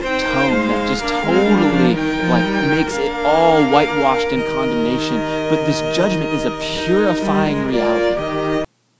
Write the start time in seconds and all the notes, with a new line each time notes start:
0.00 C4 D#4 C5 G5
0.24 A#3
0.50 G#3 F5
0.98 A#3 D4 A#4
1.22 G#3 C4
1.45 G3 D4
1.70 F3
1.92 D#3 D#4 G5
2.21 F3
2.44 G3
2.62 D#3
2.89 A#3 D4 F5
4.35 D#3 G4 D#5
6.77 D#4
7.22 G3
7.47 G#3
7.69 A#3 F4 D5
8.14 D#3 G4 D#5